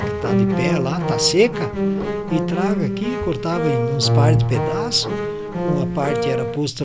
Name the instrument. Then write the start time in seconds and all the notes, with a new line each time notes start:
double bass
0.00 G#3
0.26 G3
0.51 F3
1.01 D#3
1.52 G#3
1.74 G3
2.03 G#3
2.28 F3
2.51 G3
3.01 G#3
3.53 A#3
4.03 A#2
4.54 D#3
5.08 G#3
5.53 F3
6.06 A#3